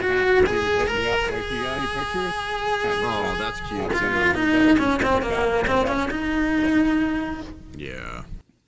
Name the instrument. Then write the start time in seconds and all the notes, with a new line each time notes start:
cello
0.00 F#4
0.46 G#4
0.87 A#4
1.29 G#4
3.93 F4
4.34 D#4
4.78 C#4
5.02 C4
5.22 A#3
5.67 C4
5.87 C#4
6.10 D#4